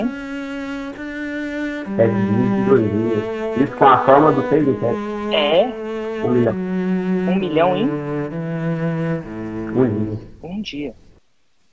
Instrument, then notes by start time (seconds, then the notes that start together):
cello
0.00 C#4
0.96 D4
1.85 G3
2.77 A3
3.67 B3
4.61 G#3
5.56 A3
6.48 F#3
7.40 D3
8.30 E3
9.23 A2